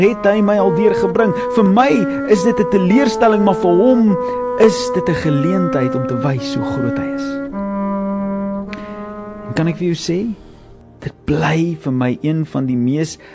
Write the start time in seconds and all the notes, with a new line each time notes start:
0.00 G#3
0.56 A#3
1.15 B3
1.75 C#4
2.31 B3
2.87 A3
4.06 B3
5.21 C4
6.34 C#4
7.51 G3
8.65 G#3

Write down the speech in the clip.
het hy my al deurgebring. Vir my is dit 'n teleurstelling, maar vir hom is dit 'n geleentheid om te wys hoe groot hy is. En kan ek vir jou sê, dit bly vir my een van die mees